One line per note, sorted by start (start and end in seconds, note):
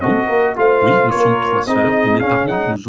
0.00 0.28 C4
0.00 0.55 F#4
0.00 0.26 A4
0.00 0.55 D#5
0.26 0.55 A#3
0.26 0.53 A#4
0.55 1.12 A3
0.55 1.65 F4
0.55 1.10 C5
0.55 1.10 F5
1.10 1.66 A#3
1.10 1.65 A#4
1.10 1.65 C#5
1.66 2.21 C4
1.66 2.21 D#4
1.66 2.76 G#4
1.66 2.19 D#5
2.19 2.49 C#4
2.19 2.76 C#4
2.19 2.47 F5
2.47 2.76 D#4
2.47 2.75 F#5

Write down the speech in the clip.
bon? Oui, nous sommes trois sœurs et mes parents nous